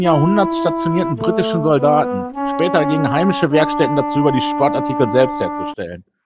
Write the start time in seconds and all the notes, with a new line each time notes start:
0.00 E4
1.14 A3
1.75 B3
2.31 C#4
3.46 D4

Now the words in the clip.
Jahrhunderts stationierten britischen Soldaten. Später gingen heimische Werkstätten dazu über, die Sportartikel selbst herzustellen.